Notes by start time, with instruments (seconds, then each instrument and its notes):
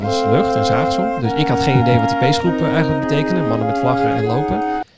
0.00 tuba A3, clarinet C4, violin C5, flute F5
1.21 tuba A#3, clarinet C#4, violin A#4, flute F#5
1.81 flute F5
2.42 tuba C4, clarinet D#4, flute D#5
3.02 violin G#4
3.60 tuba C#4, clarinet C#4, flute F5
4.23 clarinet D#4, flute F#5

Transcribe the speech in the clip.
was lucht en zaagsel. Dus ik had geen idee wat die pacegroep eigenlijk betekende. Mannen met vlaggen en lopen.